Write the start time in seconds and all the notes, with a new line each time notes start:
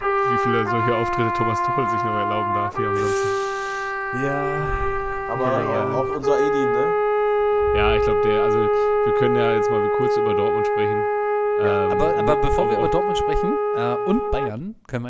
0.01 G4
0.66 F4
2.75 G4
6.22 G#4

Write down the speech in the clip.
wie viele solche Auftritte Thomas Tuchel sich noch erlauben darf hier am Samstag. Ja. Aber Ja, ja. auch unser Edin, ne? Ja, ich glaube, der, also wir können ja jetzt mal kurz über Dortmund sprechen. Ja, Ähm, aber, aber mit- bevor wir über Dortmund sprechen äh, und Bayern, können wir